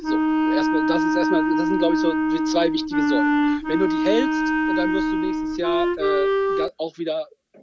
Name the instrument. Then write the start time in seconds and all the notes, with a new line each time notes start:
clarinet
0.00 D#4
2.88 D4
3.60 D#4
5.60 F4
5.98 G4